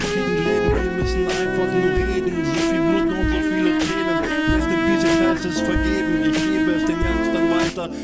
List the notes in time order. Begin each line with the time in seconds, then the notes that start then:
0.00 G#4
0.78 F#4
2.33 E4
3.07 D#4
3.85 E4
4.27 D#4
4.60 E4
5.38 D#4
6.91 E4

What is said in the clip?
Frieden leben, wir müssen einfach nur reden. So viel Blut und so viele Tränen. Rest in Peace, jetzt heißt es vergeben. Ich gebe es den Youngstern weiter.